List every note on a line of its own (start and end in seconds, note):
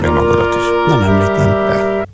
0.00 1.02 A#3
0.00 1.04 F4
0.00 2.05 A#4
0.00 1.04 D5
1.04 2.05 G3
1.04 2.05 G4
1.04 2.05 E5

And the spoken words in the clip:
meg magadat is. Nem említem. De.